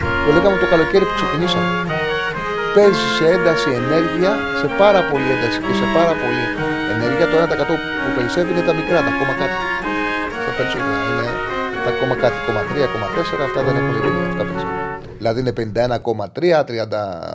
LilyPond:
<<
  \new Staff \with { instrumentName = "oboe" } { \time 4/4 \tempo 4 = 128 ais'4 cis''4 dis''4 f''4 | fis''4 dis''4 f''4 cis''4 | dis''4 f''4 g''4 gis''4 | ais''4 gis''4 fis''4 f''4 |
fis''2 gis''2 | ais''4 gis''4 fis''4 f''4 | dis''4 fis''4 f''4 dis''4~ | dis''4 cis''2 a'4 | }
  \new Staff \with { instrumentName = "trumpet" } { \time 4/4 f'4 ais'4 c''4 cis''4 | dis''8 cis''8 c''8 ais'8 c''4 ais'4 | gis'2 ais'4 b'4 | cis''4 b'4 ais'2~ |
ais'2 gis'4 cis''4~ | cis''4 c''4 cis''8 dis''8 cis''4 | ais'8 c''8 cis''2. | c''4 gis'2 fis'4 | }
  \new Staff \with { instrumentName = "cello" } { \time 4/4 cis'4 f'4 gis'2 | ais'4 gis'4 f'2 | dis'4 cis'2 dis'4 | e'4 dis'2 d'4 |
dis'2. f'4 | fis'8 f'8 dis'4 ais'4 gis'4 | fis'2 gis'4 ais'4 | gis'8 fis'8 f'4 cis'2 | }
  \new Staff \with { instrumentName = "double bass" } { \time 4/4 ais2 gis8 fis8 f4 | dis4 gis4 a4 ais4 | c'4 cis'4 ais4 gis4 | g4 gis4 dis4 ais4 |
dis'4 cis'4 c'4 cis'4 | fis4 gis4 ais8 c'8 cis'4 | dis'8 c'8 ais4 gis4 fis4 | gis4 cis4 f4 fis4 | }
>>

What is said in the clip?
Το λέγαμε το καλοκαίρι που ξεκινήσαμε. Παίζει σε ένταση ενέργεια, σε πάρα πολύ ένταση και σε πάρα πολύ ενέργεια. Το 1% που περισσεύει είναι τα μικρά, τα ακόμα κάτι. Στα περισσότερα είναι τα ακόμα κάτι, 3,4, αυτά δεν έχουν μπει. Αυτά περισσεύουν. Δηλαδή είναι 51,3,